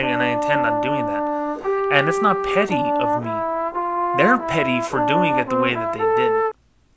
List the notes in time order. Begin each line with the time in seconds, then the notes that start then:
0.00 D4
1.63 G4
2.68 D4
3.22 E4
3.74 F4
4.38 E4
4.95 D4
5.46 C4
5.73 E4
5.99 A4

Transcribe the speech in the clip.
and I intend on doing that. And it's not petty of me; they're petty for doing it the way that they did.